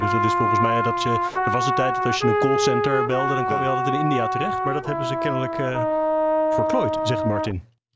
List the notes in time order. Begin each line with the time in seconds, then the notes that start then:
0.00 F4
1.34 F#4
2.21 G#4
3.10 F#4
4.85 E4
5.73 D#4